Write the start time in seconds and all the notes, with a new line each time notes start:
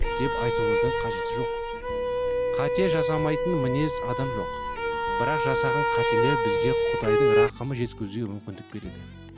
0.02 A#4
1.81 B4
4.76 A#4
7.04 G#4